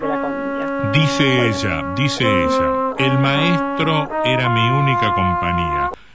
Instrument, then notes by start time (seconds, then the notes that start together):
trombone
0.01 C#4
2.20 C4
2.97 C#4
4.09 D#4
4.43 F4